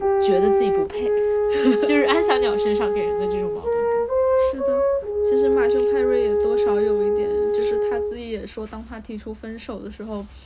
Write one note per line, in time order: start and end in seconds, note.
0.00 0.90 G4
0.90 3.63 G#4
3.63 4.08 A#4
4.08 4.54 C5
4.57 5.02 C#5
5.02 8.18 G#4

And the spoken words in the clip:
觉得自己不配，就是安小鸟身上给人的这种矛盾感。是的。其实马修派瑞也多少有一点，就是他自己也说，当他提出分手的时候，